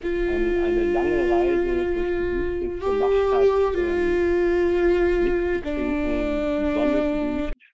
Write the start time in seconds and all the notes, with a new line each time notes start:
0.03 F4
2.81 G4
3.74 F4
5.63 D4